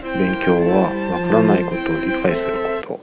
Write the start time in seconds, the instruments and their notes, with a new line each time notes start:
0.00 cello C4, viola E4, violin C5 G5
0.31 cello A#3
0.57 cello A3, violin A5
0.85 cello G3
1.12 cello F3, viola F4
1.70 cello C4, viola E4, violin G5
2.29 viola A4, violin E5